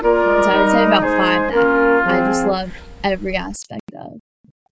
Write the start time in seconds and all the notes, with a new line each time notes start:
0.00 A#3 F4 A#4 D5
0.24 G#3
0.47 G3 D#4 D#5
1.01 G#3 G#4 C5
1.50 A#3 C#4 F4 A#4
2.03 F3 C4 G#4